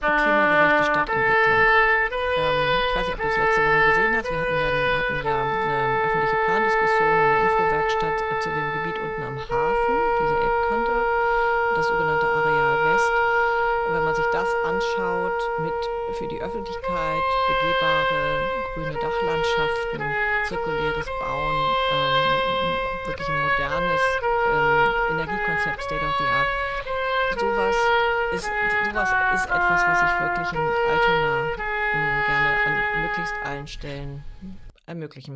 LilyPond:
\new Staff \with { instrumentName = "oboe" } { \time 4/4 \tempo 4 = 57 d'4 a'4 b'4 a'4 | b'4 a'2.~ | a'4 ais'2.~ | ais'1 |
c''2 ais'4 gis'8 ais'8 | c''2 cis''8 c''8 ais'4 | gis'8 cis''4 c''8 ais'4 gis'8 fis'8 | f'4 ais'4 gis'2 | }